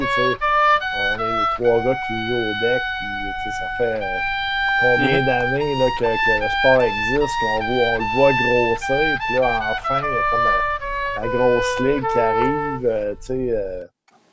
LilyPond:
\new Staff \with { instrumentName = "oboe" } { \time 4/4 \tempo 4 = 150 cis''4 d''4 fis''4 e''4 | fis''1~ | fis''2 g''2~ | g''2 ais''4 a''4 |
g''4 a''4 ais''4 g''4 | a''2 g''4 a''8 g''8 | fis''8 e''8 d''2 cis''4 | b'2 a'2 | }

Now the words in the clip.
tu sais. On est les trois gars qui jouent au deck. Puis, tu sais, ça fait euh, combien Mhm. d'années là, que, que le sport existe, qu'on on le voit grossir. Puis là, enfin, il y a comme euh, la grosse ligue qui arrive. tu sais,